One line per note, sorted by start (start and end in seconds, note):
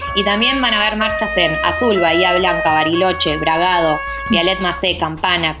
0.00 0.96 C#5
0.99 1.94 D#5
1.94 2.42 E5
2.43 2.92 D#5
2.93 4.84 C#5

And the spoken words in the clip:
Y también van a haber marchas en Azul, Bahía Blanca, Bariloche, Bragado, Vialet Macé, Campana,